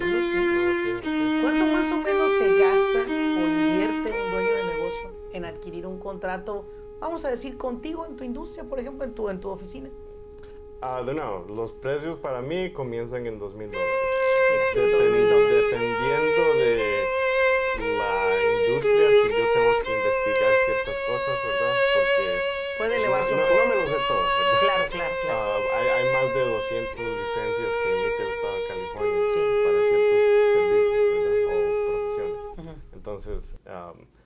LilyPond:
\new Staff \with { instrumentName = "violin" } { \time 4/4 \tempo 4 = 59 f'4 dis'4 g'4 dis'4 | ais'4 gis'2.~ | gis'1~ | gis'4. c''4 gis'4 ais'8~ |
ais'8 c''4 ais'4 gis'8 ais'8 c''8~ | c''8 cis''2 c''4 cis''8~ | cis''8 c''2 ais'4.~ | ais'8 gis'2.~ gis'8 | }